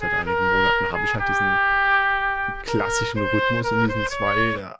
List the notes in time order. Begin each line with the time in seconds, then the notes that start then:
0.00 G#4
0.26 A#4
0.93 G#4
1.18 G4
2.67 A#4
3.15 C5
3.63 A#4
3.88 C5
4.10 C#5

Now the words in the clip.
seit einigen Monaten, habe ich halt diesen klassischen Rhythmus in diesen zwei äh,